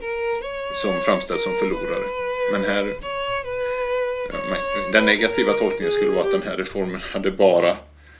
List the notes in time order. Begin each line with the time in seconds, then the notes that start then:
0.00 A#4
0.41 C#5
1.31 A#4
1.70 B4
3.02 C#5
3.44 B4
4.31 C#5
4.93 B4
5.16 A#4
5.80 G#4
6.22 G4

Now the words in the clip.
som framställs som förlorare. Men här, den negativa tolkningen skulle vara att den här reformen hade bara,